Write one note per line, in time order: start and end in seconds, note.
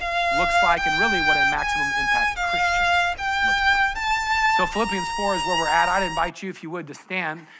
0.00 0.76 F5
0.76 1.55 G5
1.58 2.35 G#5
2.35 3.14 F5
3.18 3.95 G5
3.95 4.73 A5
4.73 6.30 A#5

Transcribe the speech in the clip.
looks like, and really what a maximum impact Christian looks like. So, Philippians 4 is where we're at. I'd invite you, if you would, to stand.